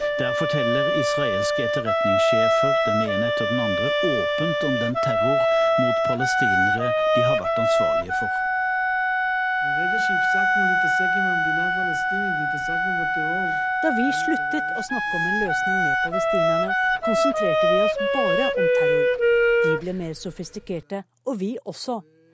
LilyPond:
\new Staff \with { instrumentName = "clarinet" } { \time 4/4 \tempo 4 = 97 d''2. e''4~ | e''4 d''2. | e''2 fis''4 dis''4 | e''4 fis''2.~ |
fis''1~ | fis''1 | gis''4 fis''4 e''4 fis''8 e''8 | dis''4 cis''4 b'4 ais'4 | }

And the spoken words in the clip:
Der forteller israelske etterretningssjefer, den ene etter den andre, åpent om den terror mot palestinere de har vært ansvarlige for. Da vi sluttet å snakke om en løsning med palestinerne, konsentrerte vi oss bare om terror. De ble mer sofistikerte, og vi også.